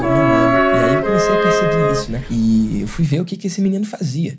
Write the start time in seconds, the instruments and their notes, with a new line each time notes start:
0.00 bassoon C#4, clarinet E4, oboe C#5, flute E5
0.52 clarinet F#4
1.02 bassoon G#3, clarinet G#4, oboe C5, flute D#5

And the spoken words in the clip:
eu não amo. E aí eu comecei a perseguir isso, né? E eu fui ver o que, que esse menino fazia.